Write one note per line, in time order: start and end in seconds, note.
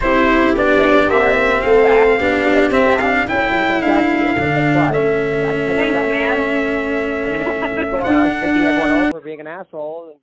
0.00 0.55 C4
0.00 0.56 E4
0.00 1.64 G4
0.00 0.55 C5
0.55 1.08 B3
0.55 1.10 D4
0.55 1.09 D5
1.08 1.63 A#3
1.08 2.19 C4
1.08 1.61 E5
1.61 2.19 A3
1.61 2.17 A4
1.61 2.70 F5
2.17 2.70 B3
2.17 2.71 D4
2.17 3.26 G4
2.70 3.25 C4
2.70 2.98 C4
2.70 2.99 E5
2.99 3.27 D4
2.99 3.26 F5
3.27 3.81 C#4
3.27 4.36 E4
3.27 9.11 A4
3.27 3.82 G5
3.81 4.36 D4
3.81 4.91 F5
4.36 4.89 D3
4.36 4.93 D4
4.89 8.02 A3
4.89 8.05 C#4
4.89 8.03 E5
8.03 9.11 D4
8.03 9.11 F#5